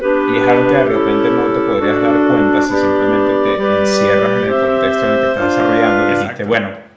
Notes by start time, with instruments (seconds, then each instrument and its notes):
0.00 bassoon B3, clarinet D4 G4 B4
0.87 bassoon C#4, clarinet E4 A4
1.78 bassoon D4, clarinet D4 F#4
2.68 bassoon B3, clarinet G4 D5
3.56 bassoon G3, clarinet G4 B4
4.46 bassoon C4, clarinet C5 E5
5.36 bassoon D4, clarinet F4 F5
5.82 clarinet B4